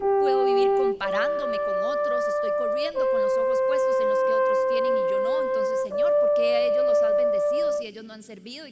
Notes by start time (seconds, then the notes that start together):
0.00 G4
1.01 D5
2.94 C5
5.90 D5